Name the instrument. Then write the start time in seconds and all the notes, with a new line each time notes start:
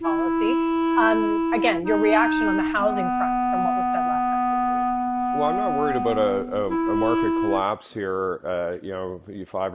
clarinet
0.00 E4
1.82 D#4
2.76 B3
6.67 E4